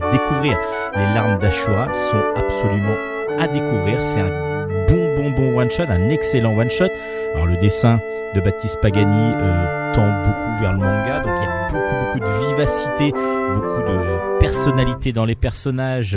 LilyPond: <<
  \new Staff \with { instrumentName = "trumpet" } { \time 4/4 \tempo 4 = 128 d''4 e''8 fis''8 g''4 fis''8 e''8 | d''4 e''2 fis''4~ | fis''2 e''2~ | e''1~ |
e''2. f''4~ | f''2. g''4 | a''4 g''4 f''8 e''8 d''4 | e''4 d''2 c''4 | }
  \new Staff \with { instrumentName = "horn" } { \time 4/4 a'2 b'4 cis''4 | fis'4 b'4 a'2~ | a'1~ | a'1~ |
a'1~ | a'2. c''4~ | c''4 b'4 a'4. g'8~ | g'4 a'4 g'2 | }
  \new Staff \with { instrumentName = "trombone" } { \time 4/4 fis'4 e'4 d'4 cis'4 | d'2 cis'4 d'4~ | d'2 cis'2~ | cis'1~ |
cis'2. d'4~ | d'2. e'4 | f'8 e'8 d'4 c'4 d'4 | c'4. b16 a16 b4 e'4 | }
  \new Staff \with { instrumentName = "tuba" } { \time 4/4 d'4 cis'4 b4 ais4 | b8 a8 g4 a4 d4~ | d2 a2~ | a1~ |
a2. d4~ | d2 d'4 c'4 | f4 g4 a4 b4 | c'4 f4 g4 c4 | }
>>